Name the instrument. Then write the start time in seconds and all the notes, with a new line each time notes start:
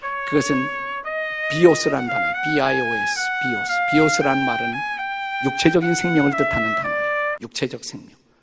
trumpet
0.01 C#5
1.04 D#5
1.97 F#5
2.08 F5
2.33 F#5
2.64 G#5
3.16 F#5
3.68 F5
4.21 G5
4.73 G#5
4.98 G5
5.81 F#5
6.32 E5
6.83 D5